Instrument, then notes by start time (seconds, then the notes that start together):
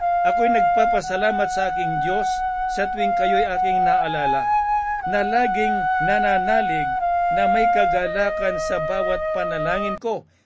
flute
0.00 F5
1.00 F#5
2.97 F5
3.52 F#5
4.01 G#5
5.01 F#5
7.00 F5
8.00 D#5